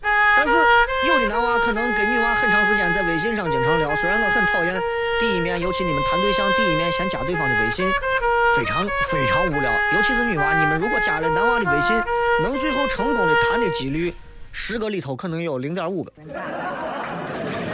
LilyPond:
\new Staff \with { instrumentName = "oboe" } { \time 4/4 \tempo 4 = 139 gis'4 ais'4 c''4 ais'4 | gis'1 | ais'4 gis'2 ais'4~ | ais'4 c''2.~ |
c''4 gis'4 cis''8 c''8 ais'4 | dis''8 cis''8 c''4 gis'2 | g'4 gis'4 ais'4 f'4 | ais'4 c''4 ais'2 | }